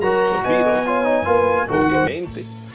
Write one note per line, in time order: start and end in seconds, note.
0.00 0.42 F#3
0.00 0.85 F#4
0.00 0.42 A#4
0.00 0.42 A#5
0.43 1.26 B3
0.43 0.85 D#5
0.43 1.69 G#5
0.85 1.04 F4
0.85 1.25 C#5
1.04 1.25 D#4
1.25 1.68 A#3
1.25 1.67 F4
1.25 1.67 B4
1.67 2.08 D#3
1.67 2.08 F#4
1.67 1.89 A#4
1.67 2.08 F#5
1.91 2.08 C5